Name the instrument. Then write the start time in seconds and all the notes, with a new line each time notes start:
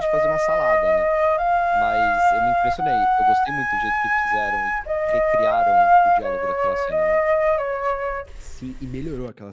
flute
0.00 D#5
1.38 F5
2.76 F#5
3.45 G#5
4.85 D#5
5.51 F5
6.22 C#5
6.90 D#5
7.57 C#5